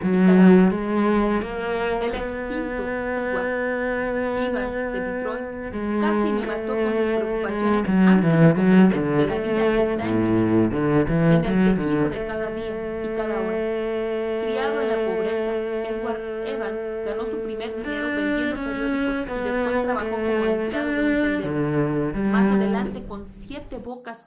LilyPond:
\new Staff \with { instrumentName = "cello" } { \time 4/4 \tempo 4 = 84 fis4 gis4 ais4 b4~ | b1 | gis4 a4. gis8 fis8 e8 | fis8 d8 a4 a,4 d8 e8 |
fis8 d8 a2.~ | a1~ | a4 d'4 cis'4 b4 | a4 d'4 d4 g4 | }